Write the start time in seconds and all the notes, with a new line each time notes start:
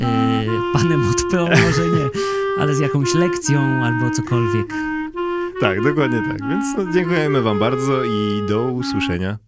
0.01 C4
0.45 F4
1.49 G4
1.70 G#4
2.13 G4
2.99 F4
3.42 D#4
4.27 F4
4.66 D#4
5.13 F4
5.52 F#4
5.75 F4
5.96 D#4
6.36 C#4
6.82 D#4
7.03 F4
7.23 G4
7.46 G#4
8.74 C#4